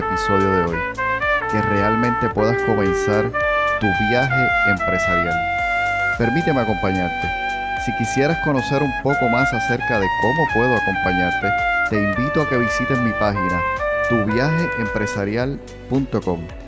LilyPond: \new Staff \with { instrumentName = "trumpet" } { \time 4/4 \tempo 4 = 126 a'4. b'8 c''8 d''8 a'4~ | a'4 g'2 d''4 | g''4 f''4 e''4 f''4~ | f''4 g''2.~ |
g''2 gis''4 f''4 | g''8 gis''8 ais''4 gis''4 g''4 | f''4 dis''8 d''2~ d''8 | c''4 d''4 b'2 | }